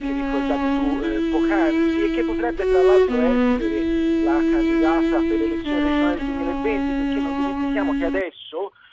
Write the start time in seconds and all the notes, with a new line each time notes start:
0.00 C#4
1.02 E4
2.58 F#4
3.08 B3
3.60 E4
5.64 D4
6.18 C#4